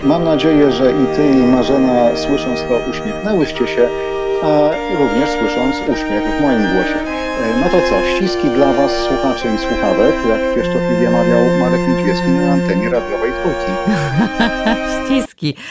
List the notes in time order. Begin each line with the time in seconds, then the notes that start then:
0.00 D#3 A#3 G4 D#5
3.53 G4 A#4
4.71 A#3 D4 F5
5.87 D#4 G5
6.45 D4
7.04 C4 C5 G#5
7.63 F4
8.21 A#3 D5 G5
9.40 C4 E4 C5
10.58 F3 F4 A5
12.93 A#3 C#5 G5
14.11 C4 D#4 D#5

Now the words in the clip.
mam nadzieję, że i ty, i Marzena, słysząc to, uśmiechnęłyście się, również słysząc uśmiech w moim głosie. E, no to co, ściski dla Was, słuchaczy i słuchawek, jak pieszczotliwie mawiał Marek Niedźwiecki na antenie radiowej Trójki. ściski.